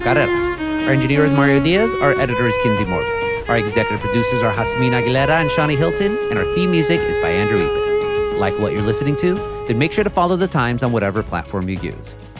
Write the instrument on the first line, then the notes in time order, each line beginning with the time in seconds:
violin
0.00 F4
0.57 D#4
1.13 C#4
1.73 F#4
2.28 B4
2.84 A#4
3.46 G#4
3.70 A#4
4.00 B4
4.56 A#4
5.16 B4
5.71 G#4